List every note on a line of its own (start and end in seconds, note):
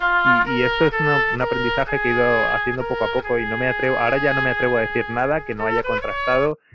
0.00 0.45 F4
0.45 0.91 A#4
0.91 1.38 A4
1.39 1.85 A#4
1.86 2.78 G#4
2.78 3.23 A#4
3.23 5.55 G#4
5.58 5.81 A4
5.84 6.01 B4
6.01 6.47 C#5